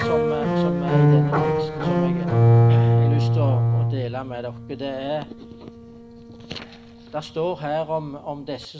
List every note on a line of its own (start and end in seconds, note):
0.00 0.43 A#3
0.43 0.89 F3
0.89 1.34 D3
1.36 1.82 D#3
1.83 2.29 F3
2.29 4.10 A#2
4.10 8.65 A#3